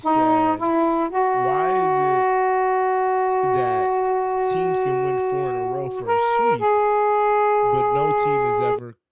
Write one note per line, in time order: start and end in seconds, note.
0.03 0.57 D#4
0.57 1.09 E4
1.09 6.05 F#4
6.05 6.58 A#4
6.58 8.78 G#4